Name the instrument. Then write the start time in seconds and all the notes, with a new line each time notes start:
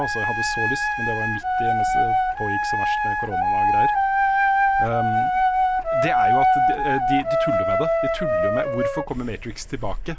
flute
0.00 G#5
1.41 F#5
2.34 G#5
3.29 F#5
3.41 G#5
3.94 G5
4.89 F#5
5.84 E5
6.05 F#5
6.76 G#5
6.98 F#5
7.23 E5
8.17 D#5
8.63 C#5